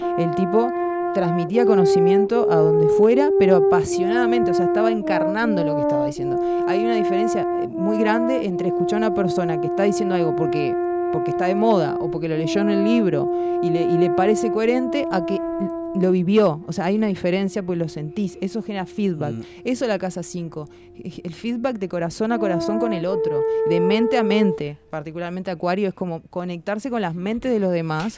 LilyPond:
\new Staff \with { instrumentName = "horn" } { \time 4/4 \tempo 4 = 78 f'2 g'4 gis'4 | g'4 f'4. dis'8 d'4 | f'2 e'4 f'4~ | f'1 |
e'4 f'2 e'4~ | e'4 f'2.~ | f'1~ | f'4 e'4 a'2 | }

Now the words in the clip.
el tipo transmitía conocimiento a donde fuera, pero apasionadamente, o sea, estaba encarnando lo que estaba diciendo. Hay una diferencia eh, muy grande entre escuchar a una persona que está diciendo algo porque porque está de moda o porque lo leyó en el libro y le, y le parece coherente a que lo vivió. O sea, hay una diferencia pues lo sentís. Eso genera feedback. Mm. Eso es la casa 5. El feedback de corazón a corazón con el otro, de mente a mente. Particularmente Acuario es como conectarse con las mentes de los demás.